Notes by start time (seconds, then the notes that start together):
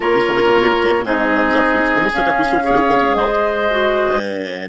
0.00 A#3 F4 A#4 C#5
1.04 C4 D#4 G#4 D#5
2.11 C#4 F5
2.63 G#4 C#5
3.16 G#3 C5 D#5
3.70 F#4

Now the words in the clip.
principalmente no primeiro tempo, né, lá, lá, nos aflitos. Como o Santa Cruz sofreu contra o Náutico é,